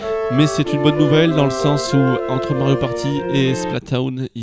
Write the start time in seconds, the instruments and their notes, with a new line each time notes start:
0.00 tuba A3, viola A4, flute C#5, clarinet E5
0.33 viola G4
0.63 tuba D4, viola F4, flute A4, clarinet D5
0.94 flute B4
1.22 tuba C4, viola G4, clarinet E5
1.29 flute C5
1.57 tuba A#3
1.84 viola F4, clarinet F5
1.90 tuba A3
2.19 clarinet E5
2.49 tuba A#3, clarinet D5
2.80 flute A#4
3.15 tuba F3, clarinet C5
3.43 viola D#4, flute A4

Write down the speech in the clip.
Mais c'est une bonne nouvelle dans le sens où entre Mario Party et Splatoon, il